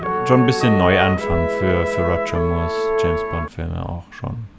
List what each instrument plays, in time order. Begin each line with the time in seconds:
0.00 tuba F#3, trombone F#4, horn A4, trumpet C#5
0.60 trumpet D#5
1.17 tuba G#3, trombone E4, horn B4, trumpet E5
2.30 tuba A3, horn A4, trumpet C#5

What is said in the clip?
schon ein bisschen Neuanfang für, für Roger Moores James Bond-Filme auch schon.